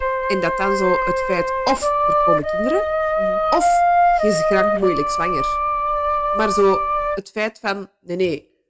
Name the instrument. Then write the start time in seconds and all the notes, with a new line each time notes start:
flute
0.00 C5
1.81 D5
2.42 D#5
3.59 F5
4.18 D#5
4.81 D5